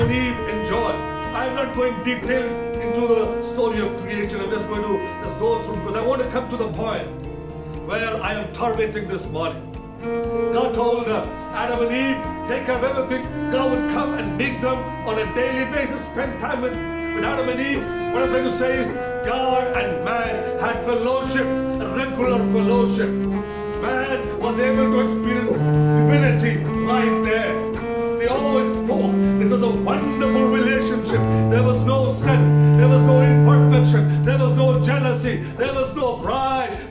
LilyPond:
\new Staff \with { instrumentName = "double bass" } { \time 4/4 \tempo 4 = 54 dis'2 ais2 | dis'2 dis2~ | dis4 ais4 dis'2 | d'4 dis'2 e'4 |
f'4 b2 c'4 | g4 gis4 a4 d4 | a4 ais8 a8 g4 a4 | a,4 d2. | }